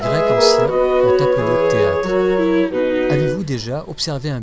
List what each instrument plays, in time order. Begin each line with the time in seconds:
0.00 bassoon G#3, viola G#4, horn B4, clarinet E5
0.35 bassoon A#3
0.67 bassoon B3, viola F#4, clarinet D#5
1.04 clarinet C#5
1.37 bassoon E3, viola G#4
2.03 bassoon F#3, viola F#4, horn A#4
2.37 viola E4
2.69 bassoon B2, viola D#4, horn F#4, clarinet B4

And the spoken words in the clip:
Grecs anciens ont appelé théâtre. Avez-vous déjà observé un